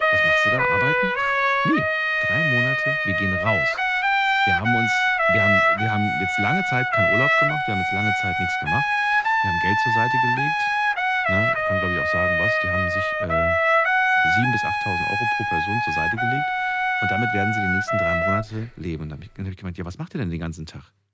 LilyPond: \new Staff \with { instrumentName = "trumpet" } { \time 4/4 \tempo 4 = 104 dis''4 b'4 cis''4 dis''4~ | dis''2 e''8 fis''8 g''4 | fis''4 e''4 fis''2 | e''4 fis''2 gis''4 |
a''2 gis''4 fis''8 e''8 | dis''2. e''4 | fis''4 gis''2. | fis''2. e''4 | }